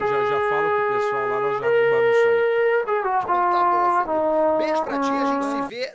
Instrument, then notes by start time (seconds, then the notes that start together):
trombone
0.00 G#4
1.62 A#4
2.86 G#4
3.03 F#4
3.27 F4
4.05 D#4
4.89 C#4